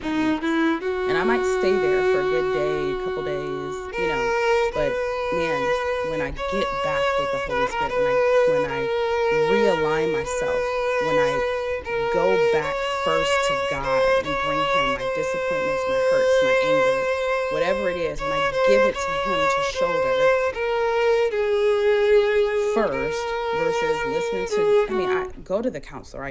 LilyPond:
\new Staff \with { instrumentName = "violin" } { \time 4/4 \tempo 4 = 76 dis'8 e'8 fis'2.~ | fis'4 ais'4 b'2 | cis''4. b'16 ais'16 b'4 ais'4~ | ais'4 b'2 ais'4 |
cis''4. c''8 cis''4 c''4~ | c''2. cis''8 c''8 | cis''4 c''4 ais'4 gis'4~ | gis'4 ais'2 gis'8 fis'8 | }